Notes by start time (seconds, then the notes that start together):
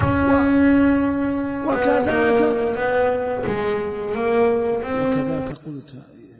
0.00 C#4
1.73 B3
2.09 A#3
2.75 B3
3.46 G#3
4.14 A#3
4.82 C4